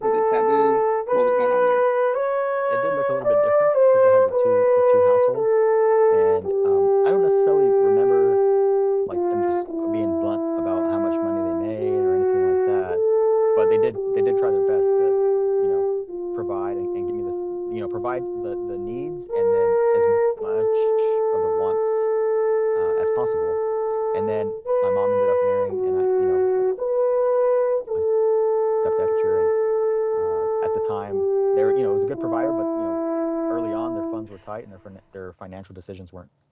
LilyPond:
\new Staff \with { instrumentName = "horn" } { \time 4/4 \tempo 4 = 56 a'4 b'4 cis''4 d''8 c''8 | b'4 a'4 g'2~ | g'8 f'8 e'2 fis'4 | a'4 g'2 f'4~ |
f'2 ais'4 a'4~ | a'2. b'4 | fis'4 b'4 a'2~ | a'4 g'4 e'2 | }